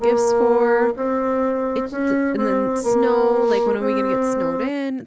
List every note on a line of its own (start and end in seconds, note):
0.00 0.94 A#3
0.96 1.90 C4
1.91 2.36 C#4
2.36 2.83 C4
2.83 3.77 A#3
3.80 4.70 C4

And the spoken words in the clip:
gifts for? It and then snow. Like when are we going to get snowed in?